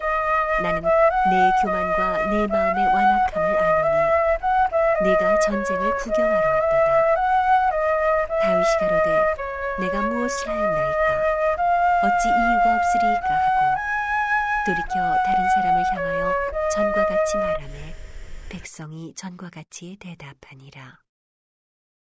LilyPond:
\new Staff \with { instrumentName = "flute" } { \time 4/4 \tempo 4 = 109 dis''4. e''8 fis''4 dis''4~ | dis''8 e''8 fis''4 dis''4 e''4 | fis''8 e''8 dis''4 cis''4 dis''4 | e''4 fis''4 dis''4 e''4 |
dis''4 cis''2 dis''4~ | dis''4 f''2. | fis''4 gis''2 fis''4~ | fis''4 cis''4 dis''2 | }